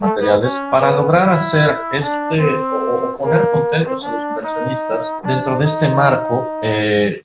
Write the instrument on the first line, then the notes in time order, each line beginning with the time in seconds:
trombone
0.01 A3
0.19 B3
0.42 C#4
0.79 B3
1.20 E4
2.02 D4
2.37 C4
3.24 A#3
3.85 C4
4.01 D4
4.42 D#4
5.24 D4
5.63 D#4